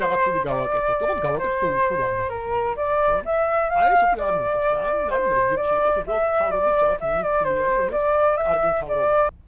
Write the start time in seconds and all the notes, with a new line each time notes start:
0.00 C5
0.47 D5
1.38 C5
2.29 A#4
2.76 D5
3.25 E5
3.69 F5
4.18 D5
5.10 C5
5.56 D5
6.07 E5
6.50 D5
7.00 E5
7.22 D5
7.44 C5
7.91 D5
8.36 E5
8.87 D5